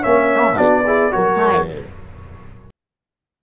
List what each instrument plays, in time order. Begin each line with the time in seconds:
0.00 tuba A#3, trombone C#4, horn C#5, trumpet E5
0.55 tuba B3, trombone D4, horn F#4, trumpet D5
0.86 trombone E4, horn G#4
1.11 tuba F#3, trombone F#4, horn A#4, trumpet C#5